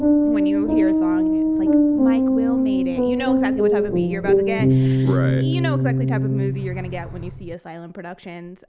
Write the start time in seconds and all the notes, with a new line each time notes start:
0.00 D4
0.68 D#4
1.66 D4
1.97 C4
2.95 B3
3.25 C4
3.57 G#3
3.92 F3
4.26 G3
4.59 C3